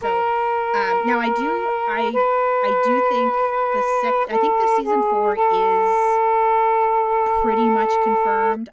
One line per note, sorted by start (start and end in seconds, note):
0.01 2.12 A#4
2.12 4.27 B4
4.30 4.82 A4
4.82 5.35 G#4
5.35 8.56 A4